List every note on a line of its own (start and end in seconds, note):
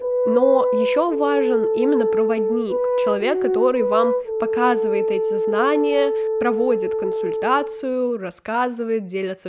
0.00 1.06 B4
1.08 2.68 A4
2.68 3.19 B4
3.19 3.71 F#4
3.71 4.25 B4
4.25 7.94 A4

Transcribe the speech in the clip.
но еще важен именно проводник, человек, который вам показывает эти знания, проводит консультацию, рассказывает, делится